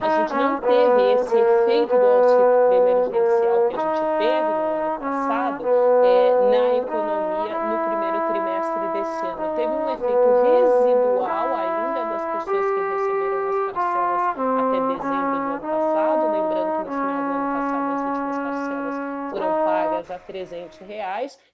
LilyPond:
\new Staff \with { instrumentName = "trombone" } { \time 4/4 \tempo 4 = 96 dis'8 cis'8 b4 ais4 b4~ | b4 ais4 dis'2 | cis'4 b2 dis'4 | e'2. dis'4 |
b2 e'2 | g'2 f'4 c'4 | cis'4 dis'2 cis'4~ | cis'2. dis'4 | }